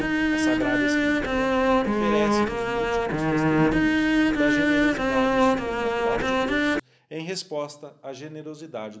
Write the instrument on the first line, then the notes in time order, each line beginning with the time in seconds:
cello
0.00 D#4
0.61 D4
1.25 C4
1.85 G#3
2.47 A#3
3.11 D#3
3.72 D#4
4.34 D4
4.97 C4
5.58 A#3
6.21 C4
6.48 D4